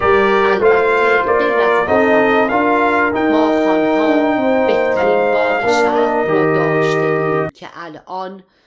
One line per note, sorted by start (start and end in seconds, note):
0.00 0.59 G3
0.00 0.61 G4
0.00 0.60 A#4
0.00 0.61 D5
0.59 1.21 A3
0.59 1.86 F4
0.59 1.54 C5
0.59 1.26 F5
1.25 1.87 A#3
1.25 1.88 D5
1.54 1.85 A#4
1.86 2.50 C4
1.86 2.49 D#4
1.86 2.49 A4
1.86 2.49 D#5
2.49 3.13 D4
2.49 3.12 F4
2.49 4.38 A#4
2.49 3.11 F5
3.12 5.62 D#4
3.12 4.06 D#4
3.12 4.96 G5
4.06 4.37 D4
4.37 4.66 C4
4.37 5.63 C5
4.66 4.97 A#3
4.96 5.63 G#3
4.96 5.90 F5
5.63 6.24 A#3
5.63 6.27 D4
5.63 7.49 A#4
5.94 7.49 D#5
6.24 7.49 D#3
6.24 7.49 G4